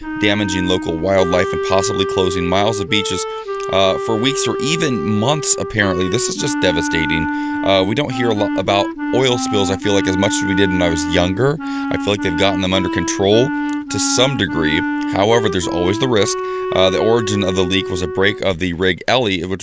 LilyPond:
\new Staff \with { instrumentName = "clarinet" } { \time 4/4 \tempo 4 = 104 dis'2 g'2~ | g'4 a'4 g'2~ | g'2 fis'4 d'4~ | d'2 c'8 d'8 e'8 d'8 |
c'4 d'2. | cis'4 d'4 e'4 d'4 | cis'4 d'4. g'8 e'4 | fis'1 | }